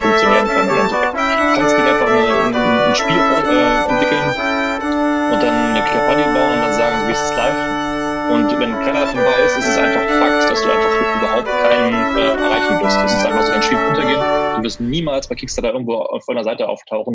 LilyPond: <<
  \new Staff \with { instrumentName = "violin" } { \time 4/4 \tempo 4 = 131 e''4 a''4. g''8 fis''4~ | fis''8 e''4 d''4 e''4 fis''8~ | fis''8 g''2 fis''4.~ | fis''1~ |
fis''2.~ fis''8 g''16 a''16 | g''2 fis''4 e''4~ | e''4 d''4 e''4 fis''4 | e''8 fis''16 g''16 fis''4 e''8 d''4. | }
  \new Staff \with { instrumentName = "trumpet" } { \time 4/4 cis''8 d''8 e''8 cis''8 d''8 e''4 d''8~ | d''4 cis''8 b'4 a'4.~ | a'8 b'4 a'2~ a'8~ | a'1~ |
a'1 | d''4 e''4. d''8 cis''4~ | cis''4 b'4 a'8 g'8 fis'4 | b'4 a'2. | }
  \new Staff \with { instrumentName = "trombone" } { \time 4/4 a'4. g'8 fis'8 e'4 a'8~ | a'4 g'8 fis'4 e'4 d'8~ | d'4. e'4 d'4.~ | d'1~ |
d'2. e'4 | b'4 a'2.~ | a'4 fis'4 e'4 d'4~ | d'2 cis'4 fis'4 | }
  \new Staff \with { instrumentName = "bassoon" } { \time 4/4 a8 b8 cis'8 a8 b8 cis'8 d'4~ | d'8 a4 b4 cis'4 d'8~ | d'8 b4 cis'4 d'4.~ | d'8 d2.~ d8~ |
d2 d'4 cis'4 | b4 cis'4 d'4 a4~ | a4 b4 cis'4 d'4 | g4 a2 d4 | }
>>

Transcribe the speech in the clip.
funktionieren kann im Endeffekt. Du kannst nicht einfach eine, ein Spiel äh, entwickeln und dann eine Kampagne bauen und dann sagen, du gehst jetzt live und wenn keiner davon weiß, ist es einfach Fakt, dass du einfach überhaupt keinen äh, erreichen wirst. Es ist einfach so, dein Spiel untergehen. Du wirst niemals bei Kickstarter irgendwo auf einer Seite auftauchen.